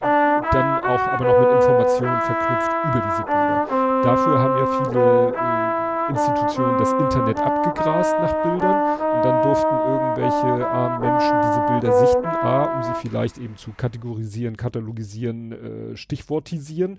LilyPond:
\new Staff \with { instrumentName = "trombone" } { \time 4/4 \tempo 4 = 147 d'4 e'4 fis'4 b4~ | b4 e'2. | d'4 c'2. | b4 e'2 d'4 |
c'2 d'4 dis'4~ | dis'4 d'4 dis'2~ | dis'4 d'4 e'4 d'4~ | d'4 b4 e'2 | }